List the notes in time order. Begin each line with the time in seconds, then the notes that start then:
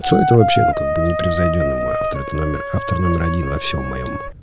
0.00 F#5
0.38 F5
0.72 D#5
2.13 C#5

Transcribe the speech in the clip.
Цой это вообще, ну, как бы непревзойденный мой автор. Это номер, автор номер один во всем моем